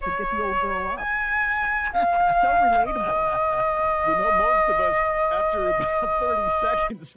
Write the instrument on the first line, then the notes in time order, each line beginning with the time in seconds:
flute
0.01 C#5
0.96 G#5
1.93 F5
2.85 D#5